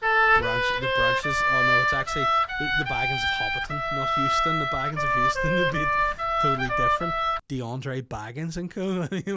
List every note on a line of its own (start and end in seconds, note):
0.02 0.41 A4
0.41 0.81 B4
0.81 1.22 C5
1.22 2.05 D5
2.06 2.47 E5
2.48 2.85 F#5
2.85 3.67 G5
3.69 4.92 E5
4.95 5.34 D5
5.34 5.73 C5
5.73 6.14 D5
6.18 6.58 E5
6.58 6.68 G5
6.69 6.99 D5
6.99 7.40 E5